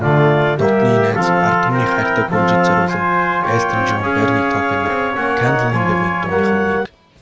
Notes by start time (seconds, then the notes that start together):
0.00 D3 A3 F4 D5
0.56 G3 A#3 G4 E5
1.14 F3 C4 A4 F5
1.45 F4
1.70 C4 A#4 G5
2.00 E4
2.28 F3 C4 A4 F5
2.86 F4 C5 G#5
3.42 A#3 C#5 G5
3.70 C4
3.99 C#4 G#4 F5
4.87 C4
5.13 A#3 C#4 F#5
5.44 D#4
5.71 F3 F4 G#5
6.28 G3 A#3 F#5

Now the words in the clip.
Дотны найз ард түмний хайртай гүнжид зориулан Элтон Джон, Берни Топин нар Candle in the Wind дууныхаа үгийг